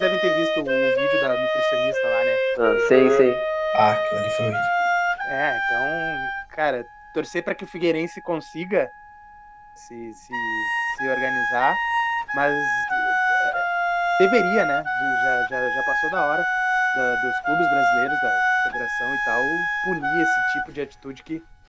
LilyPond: \new Staff \with { instrumentName = "clarinet" } { \time 4/4 \tempo 4 = 93 dis''4 c''8 cis''8 dis''4 c''4 | ais'8 gis'8 dis''2 f''4 | g''2 gis''2~ | gis''1 |
ais''4 gis''4 ais''4 gis''4 | fis''4 f''2 fis''4 | gis''4 fis''2 f''4 | fis''4 gis''2 fis''4 | }